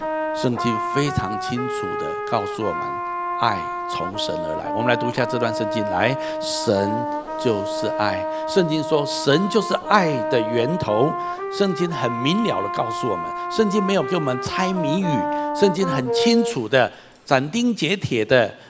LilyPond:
\new Staff \with { instrumentName = "trombone" } { \time 4/4 \tempo 4 = 116 dis'4 f'4 fis'4 gis'4~ | gis'4 f'2. | dis'4 d'4 dis'2~ | dis'4 d'4 dis'2~ |
dis'2 f'4 dis'4~ | dis'4 f'4 g'4 f'4~ | f'2. g'4 | f'8 dis'8 d'4. c'8 ais4 | }